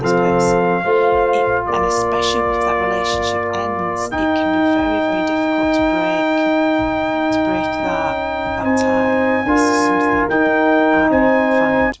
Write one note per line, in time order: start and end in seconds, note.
0.00 0.84 F3
0.00 0.84 C4
0.00 0.82 A4
0.00 1.66 F5
0.84 1.66 A3
0.84 4.11 F4
0.84 1.66 C5
1.66 4.11 A#3
1.66 8.62 A#4
1.66 4.11 D5
4.11 9.45 D#4
4.11 7.81 D#4
4.11 8.63 G5
7.81 8.62 C#4
8.62 9.44 C4
8.62 9.45 C5
8.62 10.28 G#5
9.44 10.26 D4
9.44 10.30 F4
9.44 11.09 A#4
10.29 11.09 D#4
10.29 11.92 D#4
10.29 11.11 G5
11.09 11.92 C4
11.09 11.92 C5
11.09 11.92 G#5